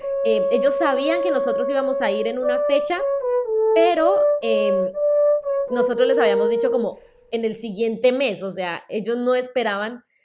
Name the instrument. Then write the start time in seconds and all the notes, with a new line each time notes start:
horn
0.00 C#5
2.41 D5
2.95 C#5
3.20 B4
3.44 A4
3.96 D5
4.41 C#5
4.93 D5
5.43 C#5
5.68 B4
5.93 A#4